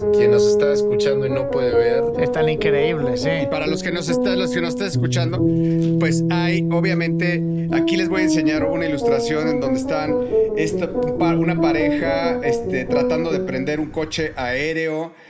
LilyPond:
\new Staff \with { instrumentName = "tuba" } { \time 4/4 \tempo 4 = 140 gis2. cis'8 b8 | ais4 b8 ais8 gis8 ais8 b8 cis'8~ | cis'8 fis4 b2 b,8~ | b,8 e2.~ e8~ |
e2 e'4 dis'4 | cis'4 ais4 b8 c'8 cis'8 b8 | a8 gis8 fis8 b8 e4 e'8 d'8 | cis'8 b8 ais8 fis8 b4 fis4 | }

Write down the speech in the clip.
Quien nos está escuchando y no puede ver. Están increíbles, sí. Y para los que nos están, los que nos están escuchando, pues hay, obviamente, aquí les voy a enseñar una ilustración en donde están esta, una pareja este, tratando de prender un coche aéreo,